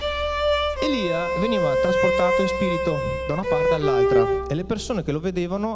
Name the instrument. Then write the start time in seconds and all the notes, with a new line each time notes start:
violin
0.00 D5
0.76 C5
3.43 B4
3.80 G4